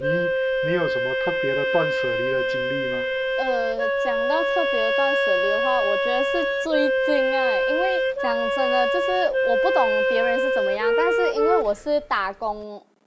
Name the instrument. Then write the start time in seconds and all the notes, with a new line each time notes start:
clarinet
0.00 C5
3.77 C#5
6.69 C5
8.15 C#5
9.31 C5
10.79 A#4
11.34 A4